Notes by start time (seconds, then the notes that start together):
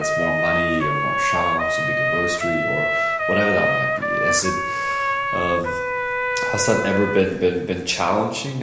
0.00 D#5
0.80 C#5
1.58 D#5
2.39 E5
3.18 D#5
4.01 D5
4.43 C#5
5.64 B4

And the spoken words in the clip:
is more money or more shops a bigger roastery or whatever that might be. Has it um, has that ever been, been been challenging?